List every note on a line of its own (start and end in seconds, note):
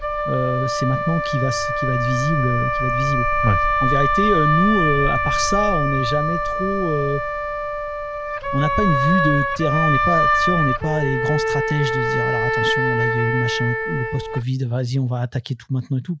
0.00 8.40 D5
8.41 9.58 C#5
9.58 10.78 D5
10.80 14.40 A4